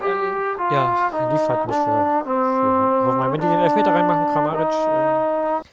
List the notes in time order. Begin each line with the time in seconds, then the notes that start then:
0.00 G4
0.58 F4
1.11 D#4
1.69 D4
2.25 C4
3.39 D4
4.54 D#4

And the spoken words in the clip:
Ähm, ja, lief halt nicht für, für Hoffenheim. Wenn die den Elfmeter reinmachen, Kramaric, äh, dann